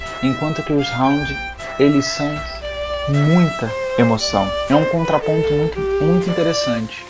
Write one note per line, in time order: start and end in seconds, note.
0.00 0.77 E5
0.78 1.02 F5
1.02 1.55 G5
1.58 2.61 E5
2.61 3.13 D5
3.13 3.65 E5
3.65 4.17 C5
4.20 4.70 D5
4.70 4.96 C5
4.98 5.21 B4
5.21 5.73 A4
5.75 6.27 G4
6.27 6.79 D5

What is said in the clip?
enquanto que os Hound, eles são muita emoção. É um contraponto muito, muito interessante.